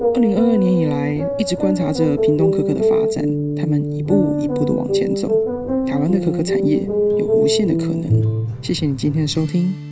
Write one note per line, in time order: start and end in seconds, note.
0.00 0.35 A#3
0.35 1.15 B3
1.18 1.58 C#4
1.59 1.77 D4
1.77 1.95 C#4
1.95 2.15 B3
2.16 2.36 A3
2.38 2.78 G3
2.78 3.16 A3
3.16 4.06 D3
4.08 4.48 D4
4.48 4.87 B3
4.87 5.27 G3
5.27 5.46 A3
5.46 5.66 B3
5.67 6.07 C4
6.08 6.47 F3
6.47 6.87 G3
6.87 7.27 G#3
7.27 7.65 A3
7.65 8.05 E3
8.08 8.48 A2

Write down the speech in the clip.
二零二二年以来，一直观察着屏东可可的发展，他们一步一步的往前走。台湾的可可产业有无限的可能。谢谢你今天的收听，